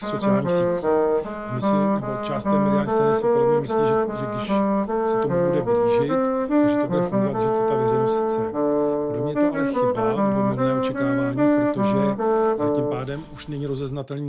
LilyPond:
\new Staff \with { instrumentName = "bassoon" } { \time 4/4 \tempo 4 = 148 gis8 g8 f4 dis4 gis4 | g4 gis4 g4 a4 | ais4 a4 gis4 g4 | a4 f4 ais4 c'4 |
d'4 f8 g8 a2~ | a4 d2 d'8 cis'8 | b8 a8 g4 c'4 cis'4 | d'4 g4 a4 d4 | }